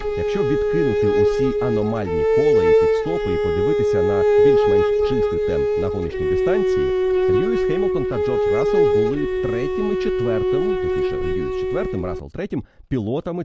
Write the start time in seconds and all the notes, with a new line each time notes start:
0.00 G#4
2.05 A4
3.04 G#4
6.11 F#4
8.12 G#4
9.14 F#4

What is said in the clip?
Якщо відкинути усі аномальні кола і пітстопи і подивитися на більш-менш чистий темп на гоночній дистанції. Льюіс Хеймлтон та Джордж Рассел були третім і четвертим, точніше, Льюіс четвертим, Рассел третім пілотами